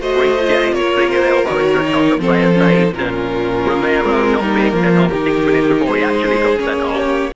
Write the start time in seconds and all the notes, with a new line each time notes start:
0.00 A3 F#4 C5 D#5
0.39 F4
0.72 A#3 A#4 C#5
1.08 C5
1.46 D#3 F#4 C#5
1.81 D#4
2.18 F3 C4 A4 C5
2.53 C#4
2.73 D#4
2.91 A#2 C#4 F4 A#4
3.68 A#3
4.04 G#3 C4
4.39 G3 A#3 D#4
4.72 F3 F4
5.08 D#3 D#4 G4
5.85 G#3 G#4 C5
6.56 A#3 C#4 C#5
6.94 G4